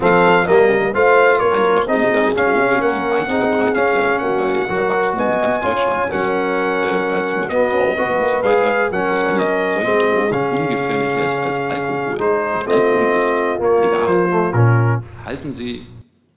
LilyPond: <<
  \new Staff \with { instrumentName = "trumpet" } { \time 4/4 \tempo 4 = 128 f''4 dis''4 f''4 cis''4 | dis''4 f''4 fis''2 | f''4 fis''2 gis''4~ | gis''4 fis''2. |
dis''2 f''4 fis''4 | dis''2 f''2~ | f''2 c''4 dis''4~ | dis''4 cis''4 c''4 ais'4 | }
  \new Staff \with { instrumentName = "horn" } { \time 4/4 a'4 ais'4 c''4 ais'4 | gis'2 ais'4 gis'4~ | gis'4 fis'4 ais'4 dis''4 | cis''4 ais'2. |
fis'4 b'2 ais'4~ | ais'4 gis'2.~ | gis'2. f'4~ | f'1 | }
  \new Staff \with { instrumentName = "trombone" } { \time 4/4 c'4 ais4 f'2 | dis'4 cis'2 dis'4 | cis'2 fis'2 | f'4 cis'2. |
b4 fis'4 gis'4 cis'4~ | cis'4 c'4 cis'2~ | cis'2 dis'4 c'4~ | c'4 ais4. a8 cis'4 | }
  \new Staff \with { instrumentName = "tuba" } { \time 4/4 f4 g4 a4 ais4 | c'4 cis'4 ais4 c'4 | cis'4 ais4 fis4 b4 | cis'4 fis2. |
b8 cis'8 b8 ais8 gis4 fis4~ | fis4 gis4 cis2~ | cis2 gis4 a4~ | a4 ais4 f4 ais,4 | }
>>